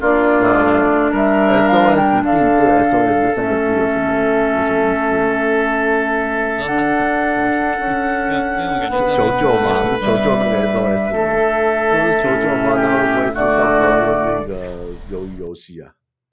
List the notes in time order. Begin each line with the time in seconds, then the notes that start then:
0.00 A#3 D4 F4 D5
0.56 A3
1.11 G3 A#4 E5
1.67 F5
1.96 G5
2.22 D3 A4 F5
3.34 A3 C#4 E5
6.65 D4 F#5
7.79 C#4
8.89 B3 B4
9.43 A3
10.00 G3 E5
11.11 A3 A4
12.22 A2 C#4
12.75 G4
13.32 D3 A3 F#4 D5